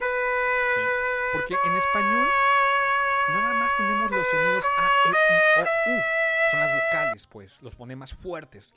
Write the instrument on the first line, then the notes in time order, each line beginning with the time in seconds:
trumpet
0.00 B4
1.50 C#5
4.11 B4
4.62 C#5
5.12 D#5
5.65 E5